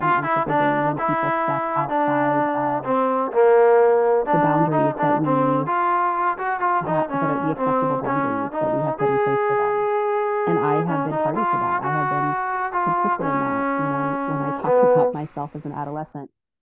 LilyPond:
\new Staff \with { instrumentName = "trombone" } { \time 4/4 \tempo 4 = 127 f'8 e'8 d'4 e'2 | d'2 c'4 ais4~ | ais4 d'4 dis'8 d'8 c'4 | f'4. fis'8 f'8 dis'8 cis'4 |
c'4 cis'4 dis'4 gis'4~ | gis'2. cis'8 dis'8 | f'4 fis'2 f'4 | cis'2. b4 | }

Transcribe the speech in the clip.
and unforgiving when people step outside of the boundaries that we have that are the acceptable boundaries that we have put in place for them and i have been party to that i have been complicit in that you know when i talk about myself as an adolescent